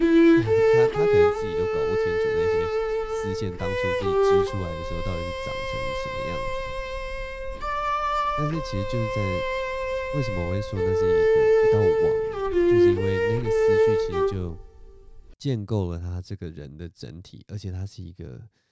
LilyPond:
\new Staff \with { instrumentName = "viola" } { \time 4/4 \tempo 4 = 134 e'4 a'4 gis'4 a'4~ | a'1 | b'4 g'4 c''2~ | c''1~ |
c''4 d''2 c''4~ | c''1 | a'2.~ a'8 g'8 | f'4 ais'4 a'4. g'8 | }